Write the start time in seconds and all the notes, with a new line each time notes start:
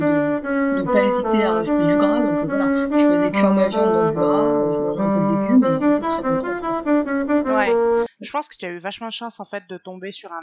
0.00 D4
0.43 C#4
0.85 B3
1.23 A3
1.65 D4
2.47 C#4
2.90 D4
3.32 G3
3.71 A3
4.14 D3
4.96 G3
5.61 C4
5.79 D4
6.01 E4
6.22 C4
6.42 F4
6.61 E4
6.85 D4
7.04 C#4
7.27 D4
7.44 C4
7.65 A#3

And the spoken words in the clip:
de de pas hésiter à rajouter du gras. Donc euh, voilà, je faisais cuire ma viande dans du gras, je mangeais un peu de légumes et j'étais très contente quoi. Ouais, je pense que tu as eu vachement de chance en fait de tomber sur un